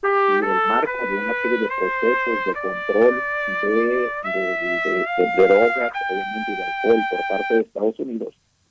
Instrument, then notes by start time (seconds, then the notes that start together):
trumpet
0.03 G4
0.41 A4
0.86 B4
1.69 C5
2.54 D5
4.23 E5
5.06 F5
5.93 G5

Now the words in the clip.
y el marco de una serie de procesos de control de, de, drogas, obviamente, y de alcohol por parte de Estados Unidos,